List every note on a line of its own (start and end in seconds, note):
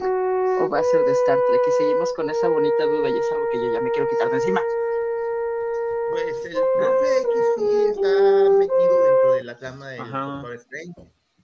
0.00 0.71 F#4
0.74 2.18 B4
2.19 6.53 A#4
6.53 7.24 C5
7.24 7.57 A#4
7.57 7.94 G#4
7.96 8.68 G4
8.68 9.40 C5